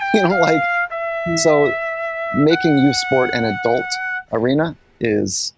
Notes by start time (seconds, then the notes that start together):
0.00 G5
0.30 F5
0.90 E5
2.49 F#5